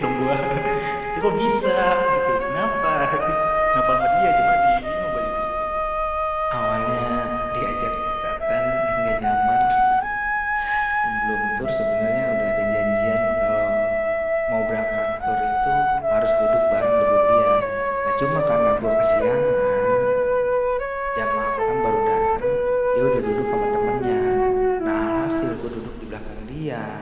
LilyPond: \new Staff \with { instrumentName = "flute" } { \time 4/4 \tempo 4 = 75 gis'4. ais'8 c''4 cis''4 | dis''4 f''4 dis''2~ | dis''2~ dis''8 e''4 fis''8~ | fis''8 gis''2 e''4.~ |
e''2. fis''4 | e''4 d''4 cis''4 d''8 e''8 | b'2 cis''4 a'4 | b'4 gis'4 fis'4 e'4 | }